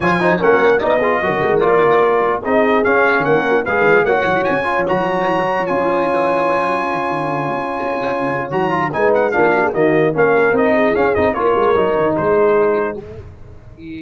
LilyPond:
<<
  \new Staff \with { instrumentName = "trumpet" } { \time 4/4 \tempo 4 = 148 gis''4 fis''4 dis''2 | d''2 dis''4 f''4 | fis''4 f''4 fis''4 gis''4 | ais''2 gis''2~ |
gis''1~ | gis''4 ais''4 gis''8 fis''8 f''4 | dis''4 f''4 dis''4 f''8 dis''8 | cis''2 c''2 | }
  \new Staff \with { instrumentName = "horn" } { \time 4/4 cis''8 c''8 ais'4 d''8 gis'8 ais'4~ | ais'2 gis'2 | ais'4 b'4 cis''2~ | cis''1~ |
cis''1~ | cis''2 b'4 f'8 fis'16 gis'16 | fis'4 ais'4. gis'4. | ais'2 gis'2 | }
  \new Staff \with { instrumentName = "trombone" } { \time 4/4 f'8 dis'8 cis'4 dis'8 f'8 fis'4 | f'2 dis'4 cis'4~ | cis'4 gis'4 fis'4. f'8 | fis'2 f'2~ |
f'1~ | f'4 fis'8 f'8 dis'4 d'4 | ais4 cis'4 dis'4 cis'8 dis'8 | f'4 dis'2. | }
  \new Staff \with { instrumentName = "tuba" } { \time 4/4 f4 ais4 b4 fis8 gis8 | ais2 c'4 cis'4 | ais4 gis4 ais8 fis8 cis'4 | fis2 cis'2~ |
cis'1~ | cis'4 fis4 gis4 ais4 | dis4 ais4 c'4 cis'8 c'8 | ais8 gis8 fis8 dis8 gis2 | }
>>